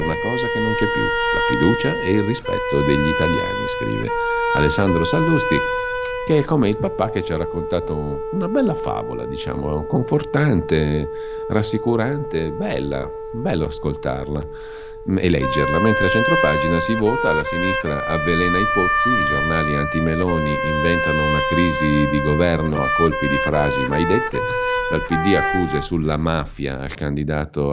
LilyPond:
\new Staff \with { instrumentName = "oboe" } { \time 4/4 \tempo 4 = 74 ais'2. b'4~ | b'4 ais'4 b'2 | a'1~ | a'1~ |
a'2. c''4~ | c''4 ais'8 c''8 d''2~ | d''4 c''2. | d''8 c''8 b'8 a'8 b'4 g'4 | }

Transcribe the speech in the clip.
una cosa che non c'è più, la fiducia e il rispetto degli italiani, scrive Alessandro Sallusti, che è come il papà che ci ha raccontato una bella favola, diciamo, confortante, rassicurante, bella, bello ascoltarla e leggerla, mentre a centropagina si vota, la sinistra avvelena i pozzi, i giornali anti-Meloni inventano una crisi di governo a colpi di frasi mai dette, dal PD accuse sulla mafia al candidato